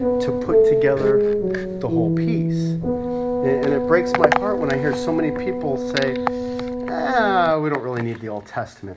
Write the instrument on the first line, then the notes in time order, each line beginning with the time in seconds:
tuba
0.00 B3
0.49 A3
0.98 G#3
1.41 F#3
1.87 E3
2.84 B3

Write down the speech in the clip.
to put together the whole piece. And, and it breaks my heart when I hear so many people say, ah, we don't really need the Old Testament.